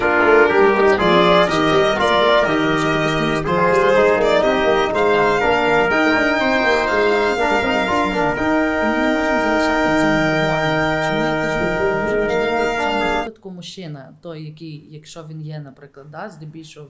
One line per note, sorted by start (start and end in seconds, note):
0.00 0.23 A#3
0.00 0.73 D4
0.00 0.48 F4
0.00 0.95 A#4
0.23 0.48 A3
0.48 0.98 G3
0.48 0.97 G4
0.77 0.99 D#4
0.98 1.48 F3
0.98 1.48 F4
0.98 1.46 G#4
0.98 1.48 D5
1.46 1.71 D#3
1.46 1.96 G4
1.46 3.43 A#4
1.46 1.98 D#5
1.71 1.95 G3
1.96 2.45 A#3
1.96 2.45 F4
1.96 2.44 D5
2.44 3.43 D#3
2.44 3.45 G4
2.44 3.43 D#5
3.44 3.71 F3
3.44 3.95 F4
3.44 4.42 G#4
3.44 4.20 C5
3.71 3.95 G3
3.95 4.16 G#3
3.95 5.40 D#4
4.16 4.41 A#3
4.16 4.43 D5
4.42 4.63 C4
4.42 4.91 G4
4.42 4.92 D#5
4.63 4.88 A#3
4.93 5.42 G#3
4.93 5.40 C5
4.93 5.89 F5
5.40 5.90 A#3
5.40 5.89 D4
5.40 6.38 A#4
5.89 6.14 D#4
5.89 7.37 D#4
5.89 6.86 G5
6.15 6.39 D4
6.39 6.63 C4
6.39 7.38 C5
6.63 6.88 A#3
6.86 7.36 G#3
6.86 8.34 F5
7.36 7.60 A#3
7.36 7.62 D4
7.36 12.99 A#4
7.61 7.86 C4
7.61 7.87 D#4
7.87 8.12 D4
7.87 8.12 F4
8.12 8.36 A#3
8.12 8.36 D4
8.36 9.84 D#4
8.36 12.77 D#4
8.36 12.28 G5
9.84 11.56 D#3
11.59 11.78 F3
11.78 12.03 G3
12.05 12.28 G#3
12.28 13.27 A#3
12.28 13.27 F5
12.77 13.26 D4
12.99 13.24 G#4